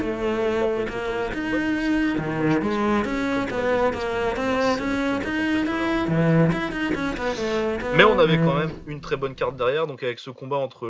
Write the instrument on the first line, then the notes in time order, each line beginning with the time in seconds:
cello
0.00 A3
0.88 A#3
1.33 D#4
2.18 D#3
2.61 G#3
3.04 C#4
3.50 B3
3.93 A#3
4.36 C4
4.78 C#4
5.23 D#4
5.66 E4
6.07 E3
6.52 E4
6.72 D#4
6.95 C#4
7.17 B3
7.36 A3
7.81 B3
8.24 E3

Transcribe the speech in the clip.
Euh, il n'a pas été autorisé à combattre, donc c'est très dommage parce que, comme on l'avait dit la semaine dernière, c'est notre combattant préféré en MMA à tous les deux. Mais on avait quand même une très bonne carte derrière, donc avec ce combat entre